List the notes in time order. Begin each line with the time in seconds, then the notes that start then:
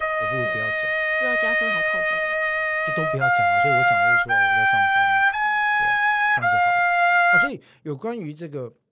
0.00 D#5
3.19 F5
4.28 G5
5.33 G#5
6.41 F5